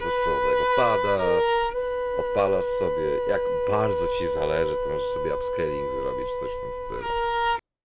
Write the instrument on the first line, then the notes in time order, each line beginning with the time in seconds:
violin
0.00 B4
1.18 A#4
1.73 B4
7.01 A#4